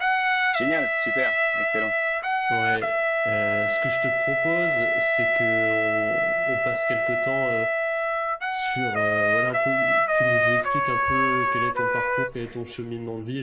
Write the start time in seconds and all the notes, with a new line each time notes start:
0.00 F#5
0.54 E5
2.23 F#5
2.81 E5
8.41 F#5
8.95 D#5
9.53 E5
10.07 D#5
10.64 C#5
11.75 B4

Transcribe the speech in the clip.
Génial, super, excellent. Ouais. Euh, ce que je te propose, c'est que on, on, passe quelque temps euh, sur euh, voilà un peu. Tu nous expliques un peu quel est ton parcours, quel est ton cheminement de vie.